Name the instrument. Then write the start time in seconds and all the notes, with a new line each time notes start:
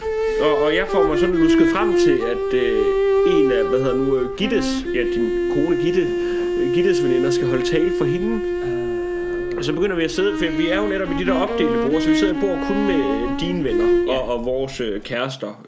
viola
0.01 A4
0.88 G4
1.11 F4
1.33 E4
1.78 F4
2.20 G4
4.39 C4
4.85 F4
10.14 D#4
11.05 C#4
11.24 C4
11.48 A#3
11.91 D#4
12.33 C#4
13.68 F4